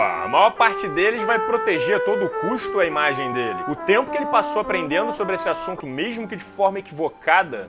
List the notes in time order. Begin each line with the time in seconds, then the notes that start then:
0.00 F#4
0.56 G4
1.16 A4
1.73 B4
2.31 A4
2.61 G4
2.90 F#4
3.77 E4
4.05 D4
4.62 C4
4.89 D4
5.18 E4